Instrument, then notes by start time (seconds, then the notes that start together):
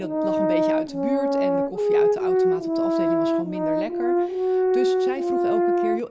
horn
0.00 D#4
0.86 C#4
1.74 G#4
2.16 F#4
2.59 E4
3.44 D#4
3.88 F4
4.29 F#4
5.15 F4